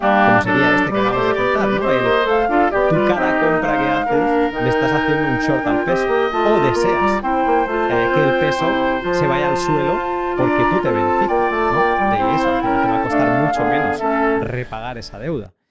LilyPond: <<
  \new Staff \with { instrumentName = "flute" } { \time 4/4 \tempo 4 = 133 g'4 d''2. | dis''4 f''4 d''4 dis''4 | f''2 g''2~ | g''2 a''4 ais''4 |
g''4 a''8 g''2~ g''8 | a''2. ais''4 | a''4 g''8 a''8 g''4. f''8 | g''4 f''2 e''4 | }
  \new Staff \with { instrumentName = "oboe" } { \time 4/4 d'4 a'4 b'8 c''8 d''8 b'8 | c''4. a'8 g'8 b'8 g'4 | c''4 ais'2.~ | ais'4 dis''2 d''4 |
c''1~ | c''2. d''4 | a'4 d''2 c''4 | ais'8 a'4. gis'4 a'4 | }
  \new Staff \with { instrumentName = "clarinet" } { \time 4/4 ais4 d'4 g'2~ | g'4 a'8 f'8 g'8 f'8 dis'4~ | dis'4 d'4 dis'2~ | dis'8 f'8 g'4 f'2 |
e'4 f'2 e'4 | f'1~ | f'2. e'4~ | e'4 a4 b4 cis'4 | }
  \new Staff \with { instrumentName = "bassoon" } { \time 4/4 g4 fis4 g8 a8 b8 g8 | c'8 ais8 a8 d'8 b8 g8 c'8 ais8 | gis4 ais4 dis2 | dis'8 d'8 c'8 ais8 a4 ais8 g8 |
c'8 ais8 a8 ais8 c'4 c4 | f2 f'4 d'4 | c'4 ais8 a8 ais8 g8 c'4 | cis'4 d'4 d4 a4 | }
>>